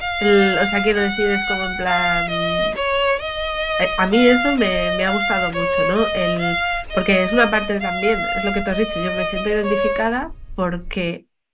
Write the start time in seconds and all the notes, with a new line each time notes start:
0.00 F5
0.94 F#5
1.86 F5
2.28 D#5
2.76 C#5
3.19 D#5
4.11 F5
4.58 D#5
5.06 F5
5.53 C#5
5.95 D#5
6.38 F5
6.90 D#5
7.79 F5
8.71 D#5
9.62 C#5